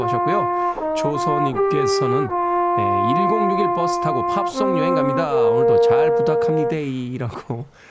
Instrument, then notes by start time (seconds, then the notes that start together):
trombone
0.00 F4
0.79 D#4
1.13 F4
1.54 G4
2.29 F4
4.52 C4
5.27 A#3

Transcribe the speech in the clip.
하셨고요. 조서님께서는 네, 1061 버스 타고 팝송 여행 갑니다. 오늘도 잘 부탁합니다. 이라고